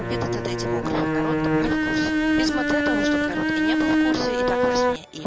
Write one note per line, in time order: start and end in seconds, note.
0.00 0.82 A#2
0.82 1.66 D#3
1.67 2.48 D#4
2.48 3.31 D4
3.31 4.15 D#4
4.15 4.96 B3